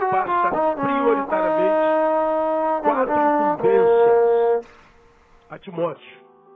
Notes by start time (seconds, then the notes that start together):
0.00 F#4
0.26 F4
0.53 D#4
0.76 C#4
1.30 D#4
2.83 D4
2.93 C4
3.07 D4
3.59 A#3